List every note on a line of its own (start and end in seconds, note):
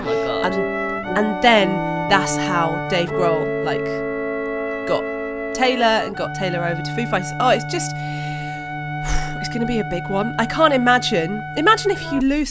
0.00 0.52 A3
0.00 1.02 C#4
0.00 12.20 A4
0.00 1.03 E5
0.52 1.03 G3
1.02 1.57 F#3
1.02 3.06 D4
1.02 3.07 F#5
1.57 2.08 E3
2.08 3.08 D3
3.07 6.13 A3
3.07 6.14 C#4
3.07 6.12 E5
6.13 12.21 D3
6.13 11.99 D4
6.13 12.21 F#5
12.00 12.21 E4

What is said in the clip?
my God. And and then that's how Dave Grohl like got Taylor and got Taylor over to Foo Fighters. Oh, it's just it's going to be a big one. I can't imagine. Imagine if you lose